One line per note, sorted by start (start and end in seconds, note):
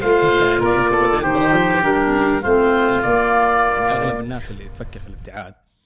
0.00 0.62 A3
0.00 1.22 F4
0.00 0.59 C5
0.00 0.61 F5
0.59 1.22 A#3
0.59 0.90 A#4
0.59 1.23 D5
0.91 1.21 A4
1.21 1.51 D#3
1.21 1.80 D#4
1.21 2.41 G4
1.21 1.83 C5
1.51 1.81 F3
1.80 2.44 G3
1.80 2.41 D4
1.80 2.43 A#4
2.41 3.04 A3
2.41 3.03 C4
2.41 4.23 F4
2.41 3.02 C5
3.02 4.24 A#3
3.02 4.25 A#3
3.02 4.23 D5